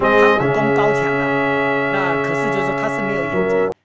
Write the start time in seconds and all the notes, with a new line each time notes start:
0.00 G#3 C4 G#4 D#5
0.39 C#3 C#4 E5
3.32 F#3 A#4